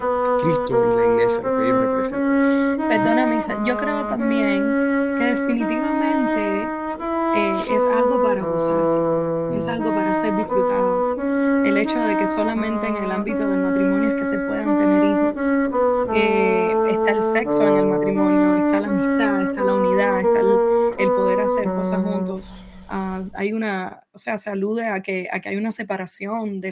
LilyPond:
\new Staff \with { instrumentName = "bassoon" } { \time 4/4 \tempo 4 = 86 b4 ais4 c'4 cis'4 | dis'4 gis4 cis'2 | dis'2 e'4 b4 | e2 dis'4 b4 |
cis'4 dis'4 gis4 cis'4~ | cis'4 d'4 cis'8 b8 a4~ | a4 d4 d'4 cis'4 | b4 ais4 b4 fis4 | }